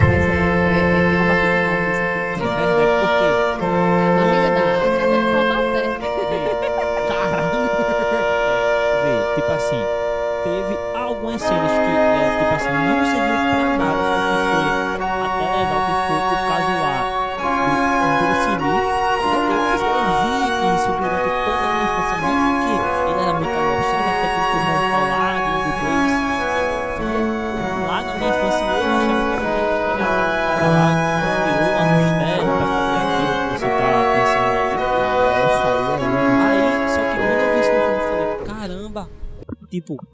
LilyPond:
<<
  \new Staff \with { instrumentName = "violin" } { \time 4/4 \tempo 4 = 50 c''2 d''4 c''4~ | c''4 d''2.~ | d''4. dis''4 f''4 fis''8~ | fis''8 ais''2 gis''4 ais''8~ |
ais''16 gis''16 fis''4 gis''2 ais''8~ | ais''4 gis''4. fis''4.~ | fis''4 gis''2 fis''4 | e''4 dis''4 cis''4 b'4 | }
  \new Staff \with { instrumentName = "oboe" } { \time 4/4 a'2 ais'4 a'4 | c''4 ais'2.~ | ais'4. gis'2 ais'8~ | ais'8 cis''2~ cis''8 b'8 ais'8~ |
ais'4. dis''4 cis''4.~ | cis''2.~ cis''8 b'8~ | b'2. ais'8 c''8 | cis''4 b'4 gis'2 | }
  \new Staff \with { instrumentName = "trombone" } { \time 4/4 f'1~ | f'1~ | f'4. dis'4 cis'4.~ | cis'8 fis'2 f'4 fis'8 |
f'8 fis'2 f'4 fis'8~ | fis'4. e'2 dis'8 | cis'8 dis'8 e'4 dis'4 cis'4 | fis'2 e'4 dis'4 | }
  \new Staff \with { instrumentName = "double bass" } { \time 4/4 f2 ais4 f4 | a4 ais2.~ | ais4. c'4 cis'4 fis8~ | fis2~ fis8 cis'4 fis'8 |
d'8 dis'8 ais8 b8 gis8 cis'8 b8 ais8 | gis8 fis4 cis'8 b8 a8 fis8 b8 | a8 gis8 fis8 e8 fis8 e8 fis8 gis8 | ais4 b4 cis'4 gis4 | }
>>